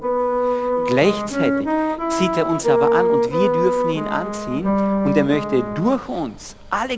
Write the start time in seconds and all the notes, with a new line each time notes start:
0.00 B3
1.01 G#3
1.29 C#4
1.65 D#4
1.98 E4
2.63 A#3
3.30 B3
3.94 G#3
4.63 G3
5.27 G#3